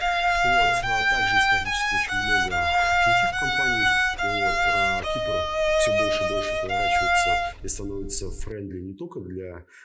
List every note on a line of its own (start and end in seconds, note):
0.00 0.82 F5
0.82 1.65 G5
1.65 2.07 G#5
2.08 2.50 F#5
2.50 3.32 F5
3.32 4.16 F#5
4.17 5.01 F5
5.03 6.68 D#5
6.68 7.52 F5